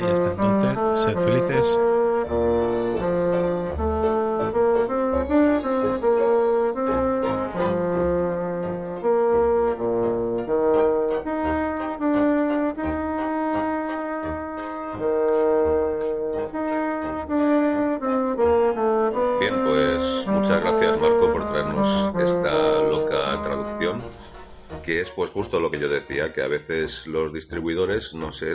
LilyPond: \new Staff \with { instrumentName = "bassoon" } { \time 4/4 \tempo 4 = 80 f8 g8 a8 f8 ais4 ais,4 | f4 a4 ais8 c'8 d'8 c'8 | ais4 c'4 f2 | ais4 ais,4 dis4 dis'4 |
d'4 dis'2. | dis2 dis'4 d'4 | c'8 ais8 a8 b8 c'4 g8 a8 | ais8 gis8 g8 f8 dis4 gis4 | }